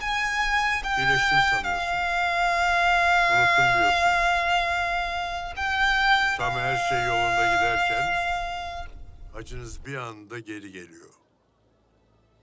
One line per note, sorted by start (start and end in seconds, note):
0.00 0.82 G#5
0.83 1.63 G5
1.63 5.54 F5
5.56 6.38 G5
6.39 8.85 F5